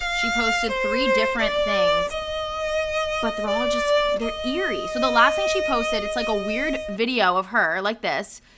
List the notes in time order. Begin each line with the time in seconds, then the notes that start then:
0.00 F5
0.68 C5
1.39 D5
2.10 D#5
3.47 D5
4.21 D#5